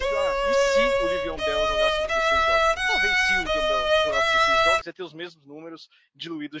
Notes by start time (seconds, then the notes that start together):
0.00 C#5
1.38 D#5
2.08 E5
2.76 F#5
3.45 D#5
4.12 E5